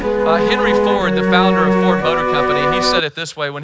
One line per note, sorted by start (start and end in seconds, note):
0.00 0.99 G#3
0.00 1.01 B3
0.00 1.00 G#4
0.00 1.01 B4
0.99 1.99 F#3
0.99 3.00 F#4
0.99 2.02 A#4
0.99 2.01 C#5
2.00 3.00 B3
2.00 3.00 B4
2.00 3.00 D5